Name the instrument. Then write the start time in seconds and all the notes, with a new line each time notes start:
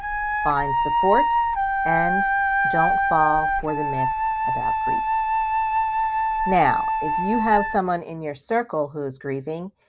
flute
0.00 G#5
0.54 A#5
1.55 G5
3.66 A5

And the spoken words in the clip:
find support, and don't fall for the myths about grief. Now, if you have someone in your circle who is grieving,